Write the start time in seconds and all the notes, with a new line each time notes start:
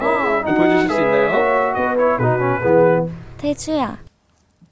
0.00 C#4 E4 A#4 E5
0.20 G#4
0.41 D#4 F#4 F#5
0.88 G#3 G#4 B4 E5
1.30 A#3 F#4 C#5
1.74 B3 B4 D#5
1.97 E4 C#5
2.18 B2 D#4 F#4 B4
2.39 C#4
2.60 E3 B3 G#4